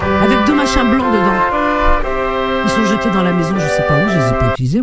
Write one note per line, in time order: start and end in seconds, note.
0.00 0.50 G3
0.00 0.99 G4
0.00 0.51 B4
0.00 0.49 D5
0.49 1.01 C4
0.49 1.02 C5
0.49 0.99 E5
1.00 2.01 F4
1.00 1.27 F4
1.00 1.52 A4
1.00 1.51 C5
1.27 1.50 D#4
1.50 2.01 D4
1.50 2.03 B4
1.50 2.01 D5
2.02 3.54 C4
2.02 4.56 G4
2.02 3.54 C5
2.02 3.55 E5
3.54 4.07 B3
3.54 4.30 D5
3.54 4.06 D5
4.06 4.56 C4
4.06 4.56 E5
4.32 4.56 C5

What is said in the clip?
avec deux machins blancs dedans. Ils sont jetés dans la maison, je sais pas où, je les ai pas utilisés,